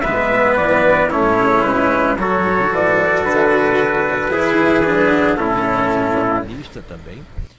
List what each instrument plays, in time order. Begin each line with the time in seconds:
0.00 bassoon G#3, cello B3, trumpet B4 E5
0.56 bassoon E3, trumpet D5
1.09 bassoon A3, cello C#4, trumpet E4 C#5
1.62 bassoon G#3, trumpet B4
2.17 bassoon F#3, cello F#4, trumpet A4 C#5
2.71 bassoon E3, trumpet D5
3.23 bassoon D3, trumpet B4
4.30 bassoon E3, cello E4, trumpet G#4
4.84 cello D4
5.36 bassoon A2, cello C#4, trumpet E4 A4